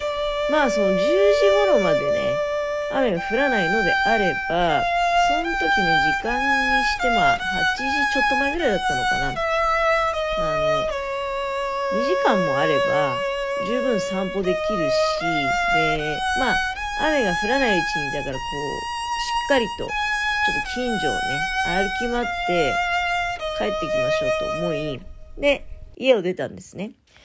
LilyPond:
\new Staff \with { instrumentName = "violin" } { \time 4/4 \tempo 4 = 77 d''1 | g''2 f''4 g''4 | gis''4 f''8 fis''8 gis''4 fis''4 | e''4 dis''4 cis''2~ |
cis''2~ cis''8 dis''4 f''8~ | f''8 fis''4 gis''2 ais''8~ | ais''4. gis''4 fis''4.~ | fis''8 f''4. dis''2 | }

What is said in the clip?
まあその10時頃までね、雨が降らないのであれば、その時ね、時間にしてまあ8時ちょっと前ぐらいだったのかな。あの、2時間もあれば 十分散歩できるし、で、まあ雨が降らないうちに、だからこう、しっかりとちょっと近所をね、歩き回って帰ってきましょうと思い、で、家を出たんですね。